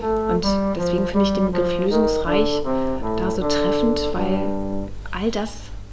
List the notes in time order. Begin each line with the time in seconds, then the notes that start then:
0.00 A3
0.42 G3
0.77 F3
1.12 G3
1.52 F3
1.89 D#3
2.25 D3
2.62 C3
2.99 A2
3.39 D3
4.14 G2